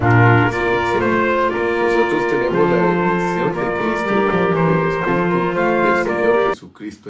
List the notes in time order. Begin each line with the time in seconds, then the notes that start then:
0.00 A#2 D4 F4 A#4
0.47 A#3 F4 A#4 D5
0.98 A3 C5
1.50 A#4 D5
1.56 A#3
2.51 F3 A4 C5
3.53 A#3 A#4 D5
3.79 A3
4.03 G3 G4
4.31 F3
4.52 E3 C5
5.04 F3 F4 A4
5.28 A#4
5.54 A3 C5 F5
6.04 A#3 A#4 D5
6.32 G4